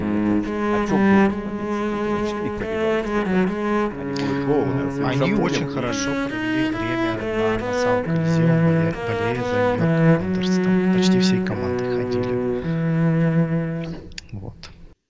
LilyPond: \new Staff \with { instrumentName = "cello" } { \time 4/4 \tempo 4 = 138 gis,4 gis4 g4 gis4~ | gis2 a4 gis8 fis8 | gis4 cis2.~ | cis4. cis'4 dis'4 e'8~ |
e'8 a4 b4 e4.~ | e8 ais4 b4 e4 fis8~ | fis2~ fis8 b,4.~ | b,4 e2. | }